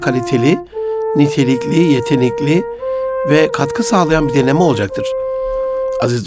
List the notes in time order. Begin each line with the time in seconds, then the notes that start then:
0.00 F4
0.72 A4
1.39 A#4
2.78 C5
3.49 A#4
4.88 C5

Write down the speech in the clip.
kaliteli, nitelikli, yetenekli ve katkı sağlayan bir dinleme olacaktır. Aziz